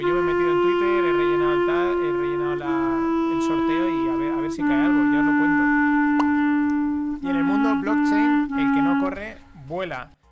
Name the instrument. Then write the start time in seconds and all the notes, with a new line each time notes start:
clarinet
0.00 F4
2.62 E4
4.56 D4
7.20 C#4
7.83 D4
8.47 C#4